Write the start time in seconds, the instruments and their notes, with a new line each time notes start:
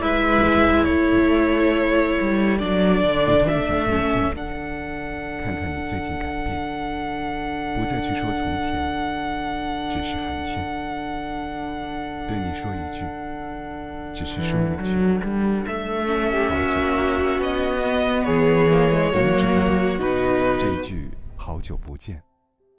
0.00 cello G#3, viola E4, violin B4 E5
0.84 cello A3, violin A4 C#5
2.20 cello G3
2.58 cello F#3, viola D4, violin D5
3.02 cello D3
3.47 cello A3, violin E5
3.90 viola C#4
4.35 cello D3, viola D4, violin F#5
14.36 cello E3
14.78 cello F#3
15.22 cello G3
15.66 cello A3, violin E5
16.06 viola C#4
16.31 violin G4
16.53 cello A#3, violin F#4
17.39 cello B3, violin D#5
17.84 viola B3
18.24 cello E3, violin G#4 C#5
18.70 viola A#3
18.91 viola G#3
19.11 cello F#3, viola A#3, violin F#4
19.99 cello B2, viola D#4, violin B4